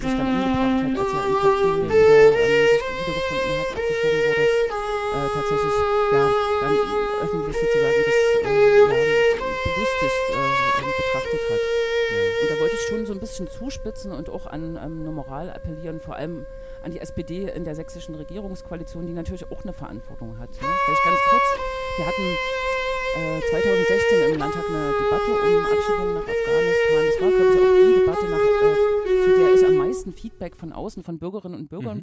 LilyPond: \new Staff \with { instrumentName = "viola" } { \time 4/4 \tempo 4 = 64 c'4 g'4 a'8 ais'8 c''4 | ais'4 gis'2. | ais'4 gis'8 ais'8 c''4 cis''8 c''8 | ais'2 c''2~ |
c''1~ | c''2 cis''4 c''4~ | c''4 ais'4 gis'2 | ais'4 fis'4 gis'4 fis'4 | }